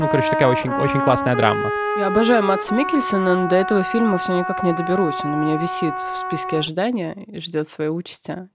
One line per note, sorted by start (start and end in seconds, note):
0.00 0.66 D#4
0.67 1.32 C#4
1.32 2.65 G#4
2.67 6.67 F#4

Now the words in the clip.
Ну, короче, такая очень, очень классная драма. Я обожаю Матса Микельсона, но до этого фильма все никак не доберусь. Он у меня висит в списке ожидания и ждет своей участи.